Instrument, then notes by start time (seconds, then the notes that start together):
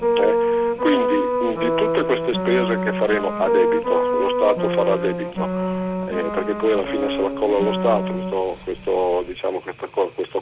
bassoon
0.00 A#3
0.77 B3
1.54 E3
2.32 F#3
3.07 G#3
3.43 A#3
3.83 B3
4.55 F3
5.35 F#3
6.09 G#3
6.81 C#3
7.58 F#3